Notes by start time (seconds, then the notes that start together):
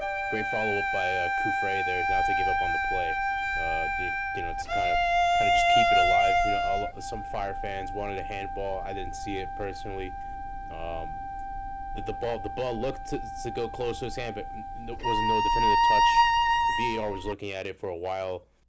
0.00 G5
4.67 F5
6.91 G5
15.02 A#5